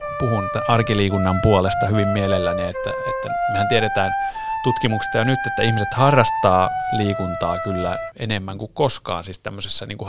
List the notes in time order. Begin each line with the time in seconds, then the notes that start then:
0.00 D5
1.08 E5
1.63 F5
1.91 E5
2.16 D5
2.73 C5
3.26 F5
3.78 G5
4.33 A5
4.89 G5
5.95 A5
6.50 F#5
7.03 E5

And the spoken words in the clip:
puhun arkiliikunnan puolesta hyvin mielelläni, että, että mehän tiedetään tutkimuksista jo nyt, että ihmiset harrastaa liikuntaa kyllä enemmän kuin koskaan, siis tämmöisessä niin kuin